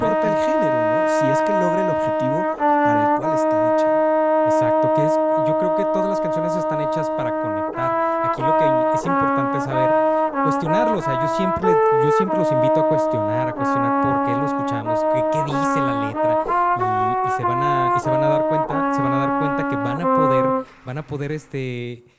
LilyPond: \new Staff \with { instrumentName = "trombone" } { \time 4/4 \tempo 4 = 93 dis'1 | d'4 dis'2.~ | dis'1 | e'4 dis'4 cis'4 dis'4 |
cis'8 dis'8 e'4 a'4 dis'4~ | dis'4 cis'2 dis'4 | cis'4 dis'8 f'8 fis'4 f'4 | dis'4 cis'2 c'4 | }